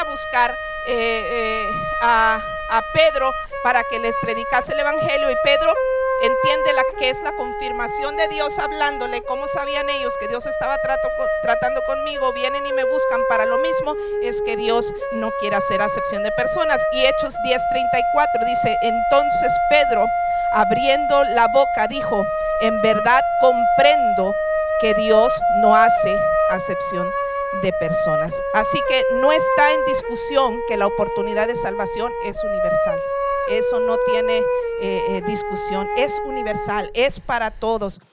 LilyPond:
\new Staff \with { instrumentName = "flute" } { \time 4/4 \tempo 4 = 52 dis''2. cis''4 | dis''4 c''4 gis'2 | cis''4 dis''4. cis''8 c''4 | gis'4 cis''4 dis''4 f''4~ |
f''2. dis''4 | f''4 dis''4 f''8 dis''8 cis''4 | dis''8 cis''8 c''4 ais'2 | dis''8 cis''8 b'4 ais'8 gis'4. | }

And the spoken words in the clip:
a buscar eh, eh, a, a Pedro para que les predicase el Evangelio. Y Pedro entiende la que es la confirmación de Dios hablándole, cómo sabían ellos que Dios estaba tratando conmigo, vienen y me buscan para lo mismo, es que Dios no quiere hacer acepción de personas. Y Hechos 10:34 dice, entonces Pedro, abriendo la boca, dijo, en verdad comprendo que Dios no hace acepción de personas. Así que no está en discusión que la oportunidad de salvación es universal. Eso no tiene eh, eh, discusión, es universal, es para todos.